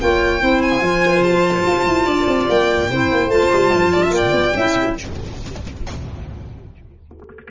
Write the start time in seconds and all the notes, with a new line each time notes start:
0.00 A#3 F4 C#5 G5
0.40 C4 E4 C5
0.62 G#5
0.80 F3 F4
1.23 A5
1.67 F4
1.87 E4
2.05 D4 D5
2.27 C4
2.48 A#3 G5
2.90 C4 E4 C5
3.11 A#3
3.27 A3 F4 A5
3.52 G3
3.73 F3
3.92 D5
4.02 E5
4.10 A#3 D5 G5
4.31 B3
4.54 C#4 E4 E5